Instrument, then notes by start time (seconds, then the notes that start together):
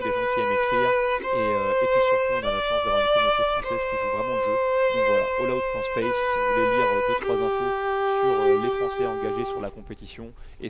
violin
0.00 B4
1.23 C5
2.42 D5
3.63 C5
6.01 B4
7.23 G4